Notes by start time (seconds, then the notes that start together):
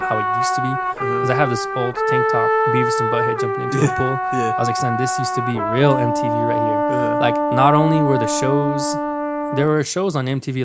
0.00 F#4
0.97 G4
1.95 A4
3.36 G4
3.86 F#4
5.57 E4
5.80 D4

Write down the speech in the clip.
how it used to be because I have this old tank top Beavis and Butthead jumping into a pool. Uh-huh. Yeah. I was like, son, this used to be real MTV right here. Uh-huh. Like, not only were the shows, there were shows on MTV.